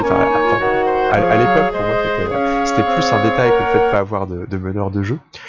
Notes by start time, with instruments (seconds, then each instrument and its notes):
0.00 bassoon A#3, clarinet C#4, oboe C#5, flute G#5
0.29 clarinet D#4
0.44 clarinet F4
0.58 bassoon D#3, clarinet F#4, flute F#5
0.85 oboe C5
1.14 bassoon F3, clarinet G#4, oboe C#5, flute F5
1.43 bassoon F#3
1.71 bassoon G#3, oboe C5, flute D#5
2.30 bassoon C#4, oboe C#5, flute F5
2.85 bassoon C4
3.42 bassoon A#3, clarinet A#4, flute F#5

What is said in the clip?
Enfin, enfin à, l'époque, pour moi, c'était c'était plus un détail que le fait de pas avoir de, de meneur de jeu.